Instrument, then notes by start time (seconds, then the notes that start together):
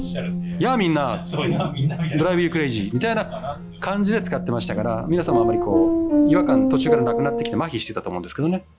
tuba
0.00 F3
5.30 F4
5.71 E4
6.09 D4
6.46 C4
6.85 A#3